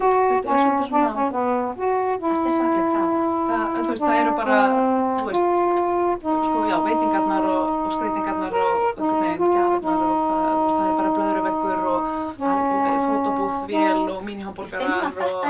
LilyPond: \new Staff \with { instrumentName = "saxophone" } { \time 4/4 \tempo 4 = 136 fis'4 cis'4 d'8 cis'8 b4 | fis'4 e'2.~ | e'4 d'4 c'2 | f'2 dis'2~ |
dis'2.~ dis'16 ais'8.~ | ais'16 dis'4 f'4 dis'4.~ dis'16~ | dis'1 | cis'2. dis'4 | }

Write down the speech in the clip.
þetta er svolítið svona þetta er svaklega krafa að, þú veist, það eru bara, þú veist, sko, já, veitingarnar og, og skreitingarnar og einhvern veginn gjafirnar og hvað, þú veist, það er bara blöðruveggur og algjörlega fótobúð, vél og Ég mínihamborgarar að þetta og...